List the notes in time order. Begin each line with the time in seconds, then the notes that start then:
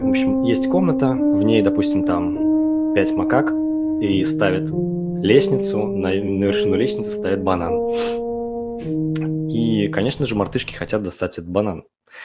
0.00 C4
1.16 D4
2.35 D#4
4.12 D#3
4.71 F3
5.28 G3
6.45 G#3
7.65 A#3
8.81 D#3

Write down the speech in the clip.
В общем, есть комната, в ней, допустим, там пять макак, и ставят лестницу, на, на вершину лестницы ставят банан. И, конечно же, мартышки хотят достать этот банан.